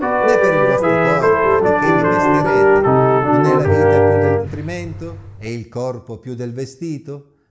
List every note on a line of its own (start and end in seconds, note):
0.00 0.21 B3
0.00 0.39 F#4
0.00 1.19 B4
0.00 0.81 D5
0.21 0.40 A3
0.39 0.61 G3
0.39 0.79 G4
0.61 0.80 F#3
0.80 1.20 E3
0.80 1.20 G#4
0.80 1.21 E5
1.19 1.43 A3
1.19 1.60 E4
1.19 1.80 A4
1.19 1.61 C5
1.43 1.61 G3
1.61 1.81 F#3
1.61 2.82 D4
1.61 2.03 D5
1.82 2.05 E3
1.82 2.00 G4
2.00 2.20 F#3
2.00 2.20 A4
2.00 2.43 C5
2.20 2.40 D3
2.20 2.42 F#4
2.42 2.82 G3
2.42 3.24 G4
2.42 2.83 A#4
2.83 3.24 C3
2.83 3.23 D#4
2.83 3.63 A4
3.23 3.64 D3
3.23 3.43 D4
3.23 3.65 F#4
3.44 3.64 C4
3.63 4.45 G2
3.63 4.46 A#3
3.63 4.45 D4
3.63 4.43 G4